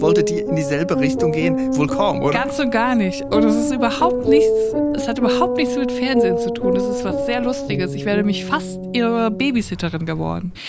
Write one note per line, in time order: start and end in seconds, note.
0.00 0.46 G#3
0.46 0.93 C#4
0.93 1.16 C4
1.17 1.40 A#3
1.40 1.87 C4
1.88 3.30 C#4
3.31 3.76 D4
3.76 3.99 C#4
4.00 4.23 B3
4.24 4.71 A3
4.72 4.96 D4
4.96 5.19 C#4
5.20 6.12 B3
6.12 6.59 A#3
6.61 7.08 B3
7.09 7.68 C#4
7.68 8.11 C#3
8.11 9.53 F#3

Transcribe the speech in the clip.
Wolltet ihr in dieselbe Richtung gehen? Wohl kaum, oder? Ganz und gar nicht. Und es ist überhaupt nichts, es hat überhaupt nichts mit Fernsehen zu tun. Es ist was sehr Lustiges. Ich werde mich fast ihre Babysitterin geworden.